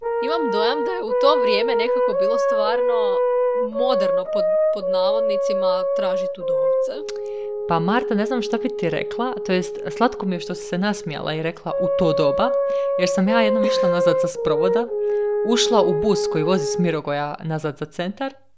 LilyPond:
\new Staff \with { instrumentName = "horn" } { \time 4/4 \tempo 4 = 113 ais'2 b'4 ais'8 b'8 | cis''4 b'2 cis''4 | dis''4 cis''2. | c''4 gis'2.~ |
gis'1~ | gis'2 cis''2~ | cis''4 c''2 ais'4 | gis'1 | }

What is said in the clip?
Imam dojam da je u to vrijeme nekako bilo stvarno moderno pod, pod navodnicima tražiti udovce. Pa Marta, ne znam šta bi ti rekla, to jest slatko mi je što si se nasmijala i rekla u to doba, jer sam ja jednom išla nazad sa sprovoda, ušla u bus koji vozi s Mirogoja nazad za centar